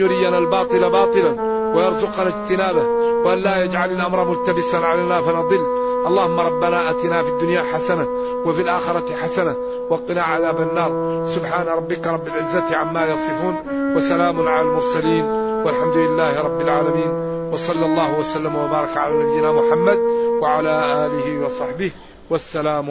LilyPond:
\new Staff \with { instrumentName = "bassoon" } { \time 4/4 \tempo 4 = 88 b4 ais4 a4 gis4 | ais4 fis4 b2~ | b1~ | b2. e4~ |
e2 e'4 dis'4 | cis'4 b4 a4 b4 | e2 dis'4 e'4 | ais2 b2 | }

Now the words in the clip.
يرينا الباطل باطلا ويرزقنا اجتنابه وأن لا يجعل الأمر ملتبسا علينا فنضل. اللهم ربنا آتنا في الدنيا حسنة وفي الآخرة حسنة وقنا عذاب النار سبحان ربك رب العزة عما يصفون وسلام على المرسلين والحمد لله رب العالمين وصلى الله وسلم وبارك على نبينا محمد وعلى آله وصحبه والسلام